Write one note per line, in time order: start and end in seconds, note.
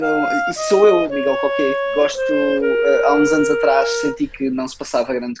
0.00 0.53 F5
0.56 1.08 D#5
1.09 2.14 C#5
2.14 2.60 C5
2.60 4.18 A#4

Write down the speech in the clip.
não, isso sou eu, Miguel Coquet. Gosto. Uh, há uns anos atrás senti que não se passava grande